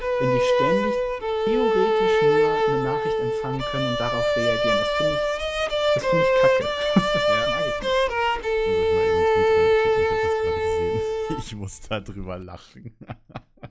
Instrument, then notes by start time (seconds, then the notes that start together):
violin
0.00 B4
1.20 A4
3.59 D5
5.39 D#5
5.69 D5
6.02 C5
6.61 D5
7.82 C5
8.09 A#4
8.42 A4